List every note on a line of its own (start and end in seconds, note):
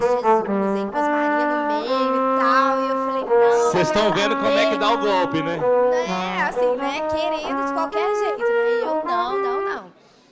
0.00 0.22 B3
0.22 0.45 A3
0.45 0.92 G3
0.92 1.85 D4
1.86 3.26 C4
3.27 3.73 A#3
3.75 4.18 D#4
4.18 5.58 C#4
5.59 6.05 B3
6.05 6.52 F#3
6.55 6.77 B3
6.77 6.95 C#4
6.95 7.41 D#4
7.47 7.92 C#4
7.92 8.38 G#4
8.40 8.84 A#4
8.84 9.05 D#4
9.05 9.28 F4
9.28 9.75 G4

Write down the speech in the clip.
de Jesus, e aí pôs Maria no meio e tal, e eu falei, não. Vocês estão vendo como é que dá o golpe, né? Né, assim, né, querendo de qualquer jeito, né? E eu não, não, não.